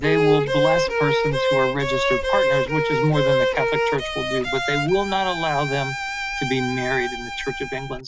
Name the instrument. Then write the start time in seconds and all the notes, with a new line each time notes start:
violin
0.02 G#4
0.46 C5
0.88 A#4
1.31 C5
1.80 C#5
2.22 C5
2.67 A#4
3.13 C5
3.53 A#4
3.98 D#5
4.44 F5
4.87 G5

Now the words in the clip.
they will bless persons who are registered partners, which is more than the Catholic Church will do. But they will not allow them to be married in the Church of England.